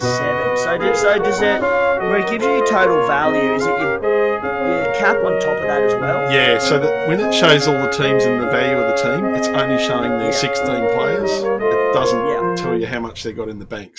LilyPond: <<
  \new Staff \with { instrumentName = "trumpet" } { \time 4/4 \tempo 4 = 150 dis''2 f''4 fis''4 | f''4 dis''4 f''8 dis''8 cis''4 | dis''4 f''4 dis''4 f''4~ | f''4 dis''2 f''4~ |
f''4 fis''4 gis''4 f''4 | dis''4 f''2 dis''4~ | dis''4 f''2. | dis''8 cis''8 dis''4 cis''4 c''4 | }
  \new Staff \with { instrumentName = "horn" } { \time 4/4 b'2. cis''8 dis''8 | cis''4 a'8 ais'8 c''4 ais'4 | gis'4. ais'8 c''4 cis''4~ | cis''2 c''4 cis''4~ |
cis''2 dis''4 cis''4 | c''4 cis''2 dis''4~ | dis''4 cis''2.~ | cis''4 c''4. ais'4 a'8 | }
  \new Staff \with { instrumentName = "trombone" } { \time 4/4 fis'2 gis'4 fis'8 dis'8 | f'4 fis'4 f'2 | dis'4 f'8 g'8 gis'2 | ais'2 gis'2~ |
gis'4 ais'4 gis'2~ | gis'1~ | gis'2. ais'4 | dis'8 ais8 f'2. | }
  \new Staff \with { instrumentName = "tuba" } { \time 4/4 b,4 b4 ais8 gis8 ais8 c'8 | cis'4 fis4 a4 ais4 | c'4 cis'4 gis4 cis'8 c'8 | ais8 gis8 fis4 gis4 cis4 |
cis'8 c'8 ais4 c'4 cis'4 | gis4 cis'2 c'4~ | c'4 cis'4. c'8 ais8 gis8 | g4 a4 ais4 f4 | }
>>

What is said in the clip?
seven. So, do, yeah. so does it? Where it gives you your total value, is it your your cap on top of that as well. Yeah, so that when it shows all the teams and the value of the team, it's only showing the yeah. 16 players. It doesn't yeah. tell you how much they got in the bank.